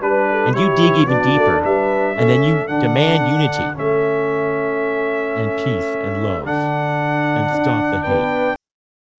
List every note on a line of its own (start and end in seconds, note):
0.00 0.54 G3
0.00 0.54 D4
0.00 0.28 B4
0.00 0.53 B4
0.31 0.54 A4
0.53 0.80 F#3
0.53 1.07 E4
0.53 1.05 G4
0.53 1.07 C#5
0.81 1.06 E3
1.05 1.33 B3
1.05 2.14 D4
1.05 1.59 F#4
1.05 1.60 D5
1.35 1.62 A3
1.63 2.16 G3
1.63 2.16 B4
1.63 2.67 E5
2.14 2.68 A3
2.14 2.68 C#4
2.14 8.03 A4
2.67 3.76 D3
2.67 3.73 D4
2.67 3.74 F#5
3.73 6.43 A3
3.73 6.41 C#4
3.73 6.45 E5
6.43 7.50 D3
6.43 8.56 D4
6.43 8.03 F#5
7.51 8.05 D4
8.03 8.56 B3
8.03 8.56 B4
8.03 8.56 G5